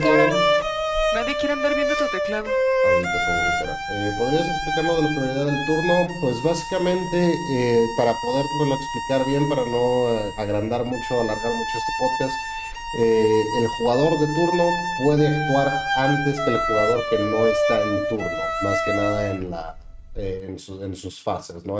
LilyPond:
\new Staff \with { instrumentName = "violin" } { \time 4/4 \tempo 4 = 99 c''8 d''8 dis''4 d''2 | c''4 f''4 g''2~ | g''4 gis''4 ais''2~ | ais''1~ |
ais''2 a''2~ | a''4 ais''2 a''4~ | a''4 g''2 e''4 | d''2 e''2 | }